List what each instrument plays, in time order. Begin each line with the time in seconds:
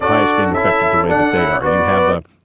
0.00 tuba D4, trombone F#4, horn A4, trumpet D5
0.53 tuba C#4, trombone E4, trumpet E5
1.08 trombone D4, tuba D4, trumpet F#5
1.34 tuba C#4, trombone E4
1.61 tuba B3, trombone F#4, horn B4, trumpet D5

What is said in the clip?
Pius being affected the way that they are. You have uh,